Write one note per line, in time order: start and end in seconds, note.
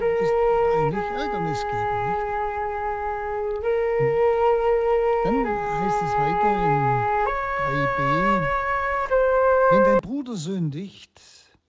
0.00 0.91 A#4
0.91 3.62 G#4
3.62 5.44 A#4
5.44 7.26 G#4
7.26 9.07 C#5
9.10 9.99 C5